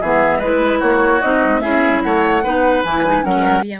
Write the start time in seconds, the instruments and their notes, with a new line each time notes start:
0.00 bassoon E3, clarinet B3, oboe G#4, flute E5
0.38 bassoon G#3, clarinet E4, oboe B4, flute B4
0.79 bassoon A#3, oboe F#4, flute C#5
1.21 bassoon C4, clarinet D#4, flute D#5
1.60 bassoon C#4, clarinet E4, oboe G#4, flute E5
2.02 bassoon A3, oboe C#5, flute F#5
2.43 bassoon B3, clarinet D#4, oboe B4
2.84 bassoon E3, clarinet E4, flute G#5
3.04 clarinet D#4
3.22 bassoon F#3, clarinet C#4, oboe A#4, flute F#5